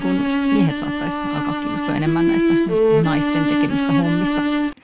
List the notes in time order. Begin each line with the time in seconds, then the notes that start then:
0.00 C#4
0.68 D4
2.04 E4
2.68 A3
3.04 D4
3.69 C#4
4.02 D4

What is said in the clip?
kuin miehet saattaisi alkaa kiinnostua enemmän näistä naisten tekemistä hommista.